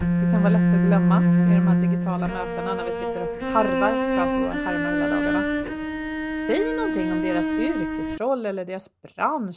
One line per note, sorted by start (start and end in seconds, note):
0.00 2.25 F3
2.27 3.40 A#3
3.40 4.52 C4
4.52 5.65 D4
5.68 8.18 D#4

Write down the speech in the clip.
Det kan vara lätt att glömma i de här digitala mötena när vi sitter och harvar framför våra skärmar hela dagarna. Säg någonting om deras yrkesroll eller deras bransch.